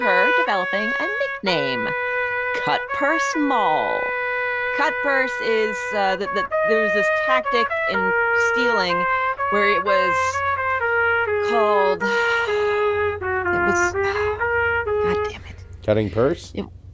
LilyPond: \new Staff \with { instrumentName = "trumpet" } { \time 4/4 \tempo 4 = 125 b'4 cis''2 b'4~ | b'2 cis''4 b'4~ | b'1~ | b'4 cis''8 dis''2 cis''8 |
e''8 ais'2 c''4 cis''8~ | cis''8 c''4 cis''8 c''8 ais'4 gis'8~ | gis'4 ais'4 gis'4. fis'8 | f'4 g'8 gis'8 ais'4 gis'4 | }